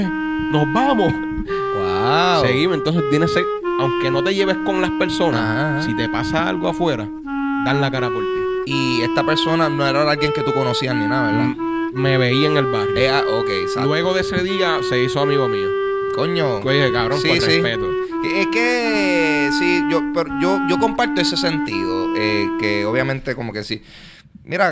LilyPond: \new Staff \with { instrumentName = "clarinet" } { \time 4/4 \tempo 4 = 83 dis'2 g'2 | gis'4 f'4 dis'2~ | dis'2 cis'4 fis'4 | e'2 a'4 d'4 |
e'8 fis'8 g'2. | fis'4 g'2 fis'4 | g'8 fis'8 e'4 d'2 | cis'4 d'8 cis'16 d'16 e'2 | }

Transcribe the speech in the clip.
eh. Nos vamos. Wow. Seguimos. Entonces, tienes que- aunque no te lleves con las personas, Ajá, ajá. si te pasa algo afuera, dan la cara por ti. Y esta persona no era alguien que tú conocías ni nada, ¿verdad? M- Me veía en el barrio. Eh, ah, ok, exacto. Luego de ese día se hizo amigo mío. Coño. Oye, cabrón, por respeto. Es que sí, yo, pero yo, yo comparto ese sentido. eh, que obviamente, como que sí. Mira,